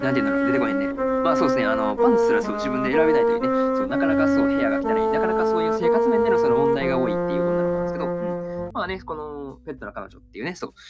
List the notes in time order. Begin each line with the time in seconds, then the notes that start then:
0.00 C#4
0.97 C4
1.96 A#3
2.42 G#3
2.91 A#3
3.39 C4
3.87 C#4
4.83 A3
5.81 A#3
6.80 F3